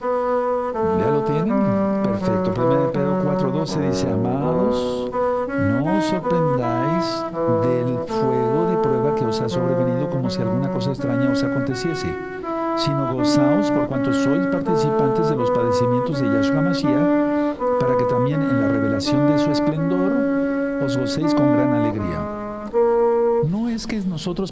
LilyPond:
\new Staff \with { instrumentName = "bassoon" } { \time 4/4 \tempo 4 = 82 b4 a4 g4 fis8 e8 | fis4 fis,4 b,4 b8 cis'8 | dis'8 b8 e'4 e4 a4~ | a4 f4 fis4 cis'4 |
fis'4 e'4 d'4 cis'4 | a4 b4 cis'4 d'4 | b4 cis'4 d'4 cis'4~ | cis'4 d'4 gis4 ais4 | }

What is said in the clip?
¿Ya lo tienen? Perfecto. Primera de Pedro 4, 12 dice, amados, no os sorprendáis del fuego de prueba que os ha sobrevenido como si alguna cosa extraña os aconteciese, sino gozaos por cuanto sois participantes de los padecimientos de Yahshua Mashiach, para que también en la revelación de su esplendor os gocéis con gran alegría. No es que nosotros